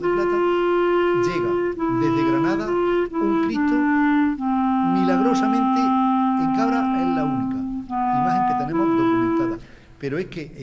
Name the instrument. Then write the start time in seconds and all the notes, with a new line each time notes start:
clarinet
0.00 F4
1.75 E4
2.63 F4
3.10 E4
3.51 D4
4.36 C4
7.86 B3
8.69 E4